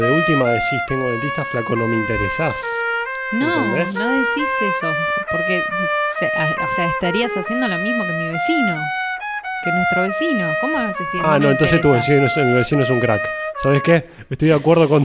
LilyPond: \new Staff \with { instrumentName = "trumpet" } { \time 4/4 \tempo 4 = 137 dis''4 f''4 cis''2 | c''2 ais'4 c''4~ | c''4 ais'4 c''4 d''4 | dis''4 d''4 dis''4 c''4 |
ais'8 gis'8 dis''2 f''4 | fis''4 gis''8 fis''8 f''4 dis''4~ | dis''4 cis''4 dis''4 f''4~ | f''4 dis''2 cis''4 | }